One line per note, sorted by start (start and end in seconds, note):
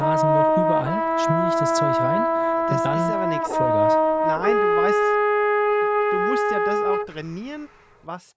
0.00 0.85 D#4
0.85 3.50 E4
3.51 4.39 D#4
4.42 7.07 G#4